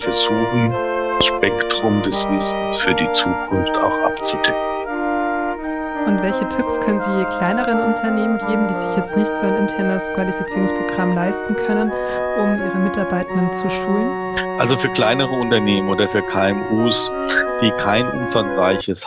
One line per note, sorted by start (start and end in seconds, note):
0.00 0.70 A#3
0.00 2.09 F4
0.00 0.69 A#4
0.00 0.70 D5
0.70 1.42 A3
0.70 1.39 C5
0.70 1.40 C5
1.39 1.76 A#3
1.39 6.29 A#4
1.39 2.09 D5
1.76 2.09 G#3
2.09 2.79 G3
2.09 2.79 G4
2.09 2.79 D#5
2.79 3.49 A#3
2.79 3.47 D4
2.79 3.49 F5
3.47 4.19 D#3
3.47 4.16 D#4
3.47 4.18 G5
4.17 4.87 D#4
4.17 4.87 G4
4.17 4.85 D#5
4.85 5.56 D4
4.85 5.58 F4
4.85 5.55 F5
5.56 5.91 D#4
5.56 7.68 D#4
5.56 6.98 G5
5.94 6.26 D4
6.26 6.61 C4
6.26 7.68 C5
6.64 6.95 A#3
6.95 7.65 G#3
6.95 9.07 F5
7.65 8.00 A#3
7.65 8.02 D4
7.65 11.86 A#4
8.02 8.38 G#3
8.02 8.36 C4
8.36 8.71 G3
8.36 9.06 D4
8.71 9.06 F3
9.07 9.76 D#3
9.07 10.47 D#4
9.07 10.46 G5
9.76 10.46 D#4
10.46 11.16 D4
10.46 11.17 F4
10.46 11.16 A#5
11.16 11.51 D#4
11.16 12.55 F#4
11.16 11.86 F#5
11.52 11.87 A#3
11.86 12.54 B3
11.86 12.57 D#5
11.86 13.25 G#5
12.54 13.24 C#4
12.54 13.24 F4
12.54 16.76 C#5
13.24 15.36 F#3
13.24 18.12 F#4
13.24 17.44 A#5
15.36 16.22 F#4
16.22 16.74 F4
16.76 17.10 D#4
16.76 18.13 D#5
17.10 17.43 C#4
17.43 18.13 B3
17.43 18.81 G#5
18.13 18.81 C#4
18.13 18.81 F4
18.13 18.47 C#5
18.47 18.81 B4